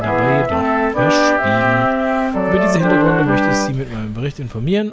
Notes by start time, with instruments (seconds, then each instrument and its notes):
0.00 bassoon E3, clarinet B3, oboe G#4, flute E5
0.48 bassoon A3, clarinet C4, oboe A4
0.92 bassoon B3, clarinet D4, oboe G4, flute D5
1.38 bassoon C4, clarinet C4, flute E5
2.33 bassoon F#3, oboe A4, flute D5
2.55 clarinet A3
2.78 bassoon D3, clarinet D4, oboe G4, flute C5
3.04 oboe F#4
3.24 bassoon G3, oboe G4, flute B4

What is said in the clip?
dabei jedoch verschwiegen. Über diese Hintergründe möchte ich Sie mit meinem Bericht informieren